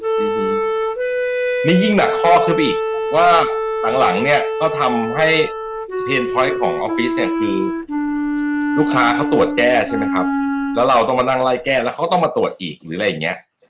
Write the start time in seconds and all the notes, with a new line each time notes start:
0.00 A4
0.95 B4
1.98 A4
5.88 F#4
6.85 E4
7.88 D4
9.85 C#4